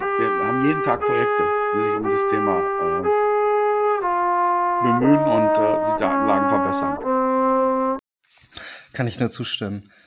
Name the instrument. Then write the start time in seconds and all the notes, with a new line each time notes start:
trombone
0.00 G4
1.00 G#4
2.03 G4
3.03 G#4
4.01 F4
5.03 D#4
6.00 C#4
7.01 C4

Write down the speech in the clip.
wir haben jeden Tag Projekte, die sich um das Thema äh, bemühen und äh, die Datenlagen verbessern. Kann ich nur zustimmen.